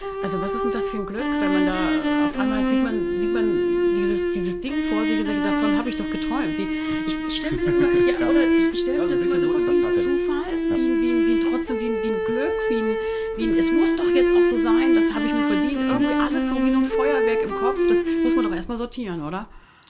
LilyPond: \new Staff \with { instrumentName = "viola" } { \time 4/4 \tempo 4 = 103 g'2 d'4 dis'8 d'8 | c'4 f'2. | dis'4 d'4 dis'2~ | dis'4 f'4 e'4 f'4~ |
f'2 e'2 | a'2. e'4 | f'4 e'4 d'4 c'8 d'8 | c'4 a'4 g'8 f'8 e'4 | }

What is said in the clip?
also was ist denn das für ein Glück, wenn man da auf einmal sieht man, sieht man dieses, dieses Ding vor sich, sagt, davon habe ich doch geträumt. Wie, ich ich stelle mir das immer, ja, ja. oder ich stelle mir ja, das immer so, so vor wie ein Zufall, wie, ein, wie, ein, wie ein trotzdem wie ein, wie ein Glück, wie ein wie ein, es muss doch jetzt auch so sein, das habe ich mir verdient. Irgendwie mhm. alles so wie so ein Feuerwerk im Kopf. Das muss man doch erstmal sortieren, oder?